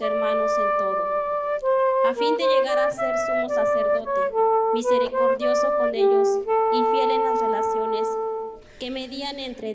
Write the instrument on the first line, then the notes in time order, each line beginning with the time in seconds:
saxophone
0.00 D5
1.61 C5
2.13 A#4
2.38 C5
2.65 D5
2.96 E5
3.46 D5
4.03 C#5
4.29 A4
4.81 B4
5.11 C5
5.38 D5
5.92 G4
6.44 A4